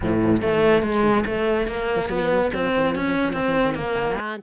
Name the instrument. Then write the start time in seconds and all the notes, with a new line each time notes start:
cello
0.02 A2
0.41 A3
0.82 G#3
1.25 A3
1.67 A#3
2.09 B3
2.53 C4
2.95 C#4
3.32 C4
3.74 A#3